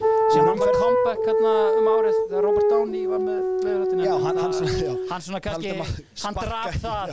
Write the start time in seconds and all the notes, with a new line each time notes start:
0.01 A4
0.57 B4
1.15 A4
2.29 G#4
2.87 F#4